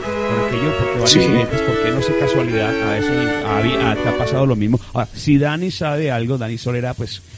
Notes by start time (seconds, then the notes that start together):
0.00 G#3 G#4 B4 E5
0.49 A#3 F#4 C#5
0.99 B3 B4 D#5
1.48 C#4 E4 A4 E5
1.72 D4
1.97 E4 G#4 B4
2.48 C#4 A4 G5
2.96 D4 F#5
3.46 A3 C#4 E5
3.69 G4
3.94 B3 D4 F#4 D5
4.19 A3 F#4